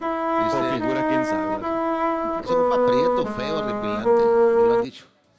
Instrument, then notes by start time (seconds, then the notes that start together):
bassoon
0.00 E4
0.79 D#4
1.60 E4
2.46 B3
3.23 G#3
4.03 A#3